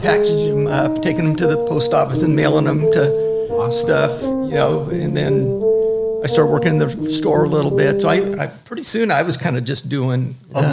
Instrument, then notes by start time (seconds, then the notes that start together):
tuba
0.01 G#3
0.68 D#4
1.40 A#3
2.12 D#3
2.79 A3
3.49 A#3
4.21 C4
4.51 A#3
4.90 F3
5.25 G3
5.59 A3
6.28 A#3
6.96 D#3
7.33 F3
7.69 G3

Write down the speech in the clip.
packaging them up, taking them to the post office, and mailing them to Awesome. stuff, you know, and then I started working in the store a little bit. So I, I pretty soon I was kind of just doing Yeah.